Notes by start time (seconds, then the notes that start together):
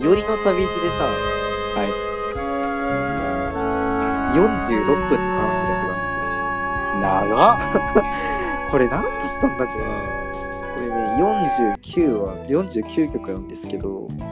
0.00 G#3 G#4 C5 D#5
2.34 C#4 C#5 F5
3.53 A3 C#4 F#5
4.12 G#3
4.70 F#3 F#4 A#5
5.00 A5
5.86 C#4 F4 G#5
10.88 G5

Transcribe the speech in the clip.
いおりの旅路でさ、はい。なんかね46分とか話してるやつがあるんですよ。長っ。これ何だったんだろうな。これね49は49曲なんですけど